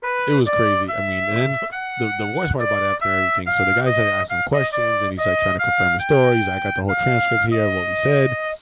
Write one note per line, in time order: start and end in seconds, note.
0.02 0.45 B4
0.45 0.87 D5
0.87 1.71 E5
1.71 2.57 F#5
2.59 3.00 D5
3.00 3.43 E5
3.45 3.85 F5
3.85 4.28 D#5
4.29 4.50 F5
4.53 4.71 D#5
4.71 5.14 D5
5.17 5.58 D#5
5.58 5.99 F5
5.99 6.85 G5
6.88 7.50 F5
7.50 8.58 D#5